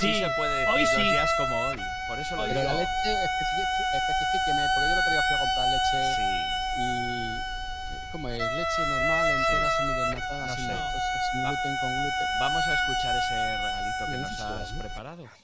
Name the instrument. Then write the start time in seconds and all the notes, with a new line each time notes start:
violin
0.00 E5
1.76 F#5
8.38 E5
10.17 F#5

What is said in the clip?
Sí, Sí, se puede decir hoy dos sí. días como hoy. Por eso lo Hoy digo. Pero la leche, especifíqueme, porque yo el otro día fui a comprar leche Sí. y... ¿Cómo es? Leche normal, entera, Sí. semidesnatada, No sin lactosa, sin Va- gluten, con gluten. Vamos a escuchar ese regalito que nos has ¿no? preparado.